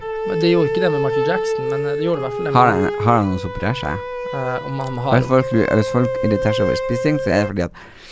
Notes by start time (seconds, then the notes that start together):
0.00 A4
2.14 G#4
3.22 B4
5.36 C5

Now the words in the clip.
Men Det gjorde ikke det med Michael Jackson, men eh, det gjorde i hvert fall det med Har han, har han noen operert seg? Uh, Om han har Hvis folk, folk irriterer seg over spising, så er det fordi at